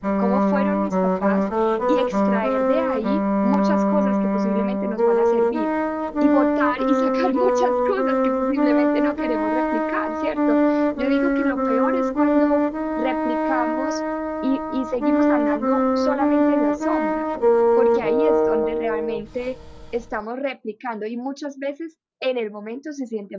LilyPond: \new Staff \with { instrumentName = "bassoon" } { \time 4/4 \tempo 4 = 100 g4. fis8 g8 a8 b8 g8 | c'4 g2.~ | g16 ais4 dis'4 d'4 c'8.~ | c'16 b4 c'4 d'4 dis'8.~ |
dis'4~ dis'16 d'4 cis'4 c'8.~ | c'16 d'4 dis'2~ dis'8.~ | dis'4 d'4 c'4 d'4 | dis'4 ais4 dis2 | }